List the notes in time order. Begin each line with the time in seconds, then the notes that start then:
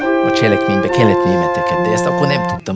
0.00 E4 G4 C5 G5
0.87 F4 A5
1.74 F3